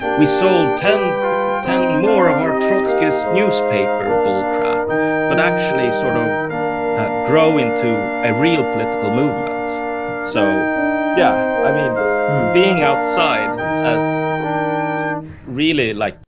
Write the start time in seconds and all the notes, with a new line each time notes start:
0.00 A#3 D4 G4 G5
0.79 G3 G4 B4
1.22 F4
1.62 C4 D#4 C5
2.03 D4 F5
2.41 D#4 G4 D#5
2.85 A#3 F5
3.23 G#3 C5
4.05 A#3 D4 A#4
4.87 D#3 D#4 G5
5.28 F3
5.68 G3
6.09 D#3
6.49 A#3 D4 F5
10.33 D#4 G5
10.75 D4
11.16 C4 C5
11.55 A#3
11.95 G#3 F5
12.38 F3
12.78 A#3 D4 A#4
13.56 D#3 D#4 G5
14.42 D4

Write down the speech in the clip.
we sold 10, 10 more of our trotskyist newspaper bullcrap but actually sort of uh, grow into a real political movement. So yeah i mean hmm. being outside as really like